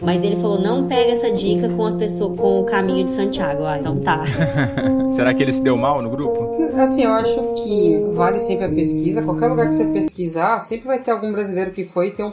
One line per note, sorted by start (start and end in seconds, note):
0.01 0.92 F3
0.92 1.40 A#3
1.45 2.38 F3
2.38 2.86 A#3
2.87 3.35 C4
3.36 3.84 C#4
3.85 4.33 C#3
4.34 4.79 C#4
4.79 5.75 C4
5.75 6.23 C#4
6.24 6.72 A#3
6.72 7.20 C4
7.20 7.68 A#3
7.68 8.16 G#3
8.16 8.64 A#3
8.67 9.60 D#3
9.60 10.08 D#4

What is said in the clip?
Mas ele falou: não pega essa dica com as pessoas, com o caminho de Santiago. Ah, então tá. Será que ele se deu mal no grupo? Assim, eu acho que vale sempre a pesquisa. Qualquer lugar que você pesquisar, sempre vai ter algum brasileiro que foi e tem um